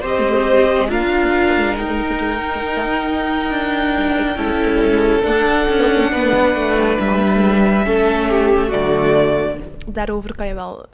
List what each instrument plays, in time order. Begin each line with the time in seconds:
0.00 cello C4, viola G4, violin C5
0.06 violin D#5
0.88 cello D4, viola F4, violin A#4 F5
1.76 viola D#4, cello D#4, violin G5
3.50 cello D4
4.36 cello C#4, viola E4, violin A4
5.21 viola D4, cello D4, violin F#5
5.68 cello C#4
6.11 cello B3, violin B4
6.54 cello A3
6.99 cello G3, violin E5
7.84 cello A3, viola C#4, violin A4
8.29 violin G4
8.68 cello D3, viola A3, violin F#4 D5